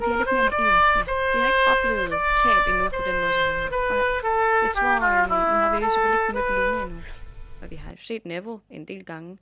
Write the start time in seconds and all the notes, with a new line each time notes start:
0.00 A#4
0.25 C5
0.51 D5
1.06 C5
2.10 D5
2.92 C5
3.71 B4
4.22 A4
4.74 G4
5.00 F4
5.29 E4
5.80 A4
6.34 B4